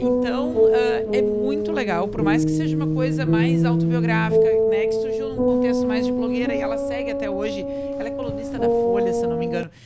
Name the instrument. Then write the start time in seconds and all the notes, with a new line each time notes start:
tuba
0.00 B3
0.54 A3
1.06 G#3
2.17 D#3
3.24 E3
4.29 A3
5.37 B3
6.43 C#4
8.58 A#3